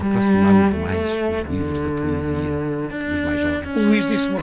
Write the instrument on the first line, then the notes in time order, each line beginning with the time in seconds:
cello
0.01 G3
0.72 A3
1.45 D3
2.90 D4
3.64 C#4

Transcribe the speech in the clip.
aproximarmos mais os livros, a poesia dos mais jovens. O Luís disse uma